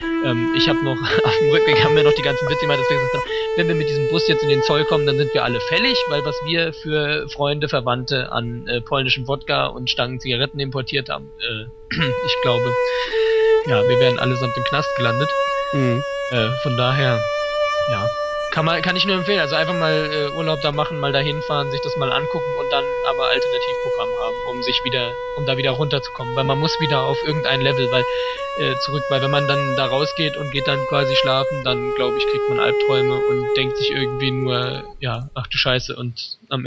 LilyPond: \new Staff \with { instrumentName = "violin" } { \time 4/4 \tempo 4 = 55 e'4 a'4 b'4 a'4~ | a'4 b'4 a'2~ | a'2. b'4 | a'8 b'8 cis''2 d''4~ |
d''4 cis''2 b'4~ | b'1 | ais'4 b'4 cis''2 | c''4 gis'2. | }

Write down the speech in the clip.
Ähm, ich habe noch auf dem Rückweg haben wir noch die ganzen Witze gemacht, dass wir gesagt haben, wenn wir mit diesem Bus jetzt in den Zoll kommen, dann sind wir alle fällig, weil was wir für Freunde, Verwandte an äh, polnischem Wodka und Stangen Zigaretten importiert haben, äh, ich glaube, ja, wir wären allesamt im Knast gelandet. Mhm. Äh, von daher, ja, kann man, kann ich nur empfehlen. Also einfach mal äh, Urlaub da machen, mal dahin fahren, sich das mal angucken und dann aber Alternativprogramm haben, um sich wieder, um da wieder runterzukommen. Weil man muss wieder auf irgendein Level, weil äh, zurück, weil wenn man dann da rausgeht und geht dann quasi schlafen, dann glaube ich, kriegt man Albträume und denkt sich irgendwie nur, ja, ach du Scheiße, und am